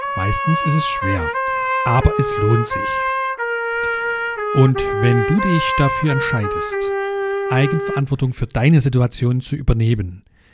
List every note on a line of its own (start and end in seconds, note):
0.00 1.01 C#5
1.01 1.17 C5
1.18 1.33 A#4
1.33 2.01 C5
2.01 2.68 G#4
2.69 3.37 C5
3.38 4.37 A#4
4.37 4.70 G#4
4.74 5.37 G4
5.37 6.05 C5
6.07 6.40 A#4
6.42 6.70 G#4
6.70 8.05 G4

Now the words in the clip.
Meistens ist es schwer. Aber es lohnt sich. Und wenn du dich dafür entscheidest, Eigenverantwortung für deine Situation zu übernehmen,